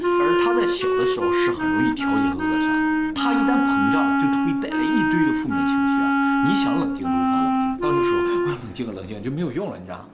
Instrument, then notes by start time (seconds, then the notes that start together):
clarinet
0.00 F4
0.78 F#4
1.17 F4
1.55 D#4
1.96 C#4
2.35 D#4
3.14 C#4
4.67 D#4
5.46 C#4
7.00 C4
7.78 F4